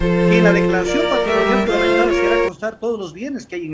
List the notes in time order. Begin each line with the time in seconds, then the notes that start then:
0.00 F3 F4 A4 C5
0.84 A#3 A#4 D5
1.24 A3 G4 E5
1.46 G3
1.66 A3 F4 C5 F5
2.08 A#3 A#4 C#5